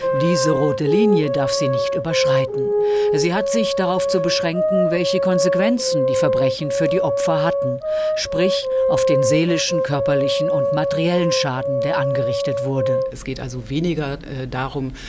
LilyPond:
\new Staff \with { instrumentName = "horn" } { \time 4/4 \tempo 4 = 146 c''2 gis'4 cis''4~ | cis''4 c''4 gis'2 | cis''2. dis''4 | cis''2 c''2 |
cis''2. dis''4 | cis''4 c''2 cis''8 c''8 | cis''2. c''4 | cis''2. c''4 | }